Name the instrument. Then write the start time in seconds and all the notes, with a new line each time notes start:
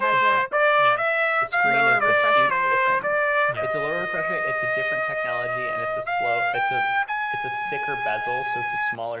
trumpet
0.00 C5
0.52 D5
0.97 E5
1.51 F5
2.00 D5
2.50 C5
3.02 D5
3.55 D#5
6.05 F5
6.54 G5
7.07 G#5